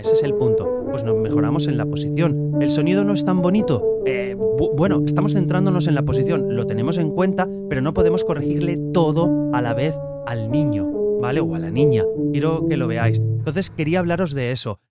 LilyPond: \new Staff \with { instrumentName = "tuba" } { \time 4/4 \tempo 4 = 143 a8 gis8 a8 b8 cis'8 a8 d4~ | d2 d'2 | cis'8 b8 a8 g4 a4 d8~ | d2~ d8 g4.~ |
g2. a4 | d2 d'4 cis'4~ | cis'4 d'4 gis4 e4 | a4 d4 e4 a,4 | }